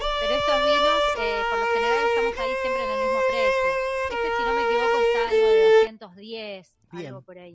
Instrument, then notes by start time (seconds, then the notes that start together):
violin
0.00 D5
1.15 A#4
2.35 C5
4.10 A#4
5.29 A4